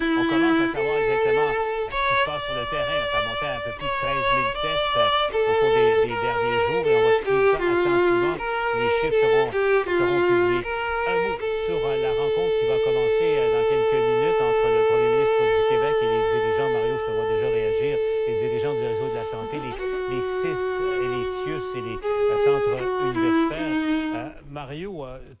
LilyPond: \new Staff \with { instrumentName = "violin" } { \time 4/4 \tempo 4 = 79 e'4 a'4. cis''8 d''4~ | d''4 cis''4 d''4 a'4 | ais'4 a'8 g'8 f'4 ais'4 | a'8 g'8 f'4 ais'4 a'4~ |
a'1~ | a'1~ | a'2 fis'2~ | fis'4 gis'4 fis'8 e'8 dis'4 | }